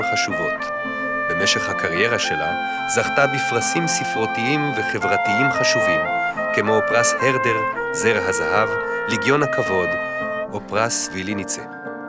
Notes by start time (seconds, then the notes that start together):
0.00 F5
0.30 D#5
0.59 D5
2.23 G5
5.00 F5
5.54 D#5
6.05 F5
6.36 D#5
6.66 D5
7.19 C5
7.75 A#4
9.40 D#5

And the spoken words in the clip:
החשובות. במשך הקריירה שלה זכתה בפרסים ספרותיים וחברתיים חשובים, כמו פרס הרדר, זר הזהב, ליגיון הכבוד או פרס ויליניצה.